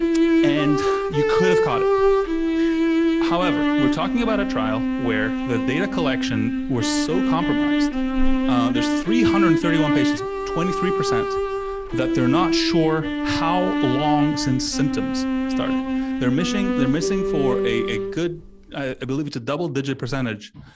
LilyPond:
\new Staff \with { instrumentName = "viola" } { \time 4/4 \tempo 4 = 106 e'4 g'4 a'4 g'4 | e'2 d'4 c'4~ | c'1 | d'8 c'8 d'4 c'4. d'8 |
e'4 d'4 g'2~ | g'4 e'2 d'4~ | d'2 c'2~ | c'4 b4 g2 | }